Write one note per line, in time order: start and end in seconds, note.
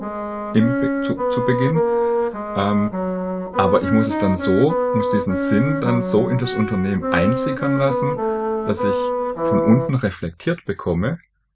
0.00 0.56 G#3
0.56 1.14 C#4
1.17 1.73 B3
1.73 2.31 A#3
2.32 2.91 G#3
2.91 3.49 F#3
3.52 3.80 B3
3.80 4.08 C#4
4.08 4.37 D#4
4.38 4.67 C#4
4.67 5.25 B3
5.27 5.83 C#4
5.83 6.41 F#3
6.41 7.00 F#4
7.00 7.57 C4
7.57 7.86 C#4
7.86 8.16 B3
8.16 8.74 A3
8.76 9.34 B3
9.35 9.89 E3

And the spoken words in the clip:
im, zu, zu Beginn. Ähm, aber ich muss es dann so, muss diesen Sinn dann so in das Unternehmen einsickern lassen, dass ich von unten reflektiert bekomme,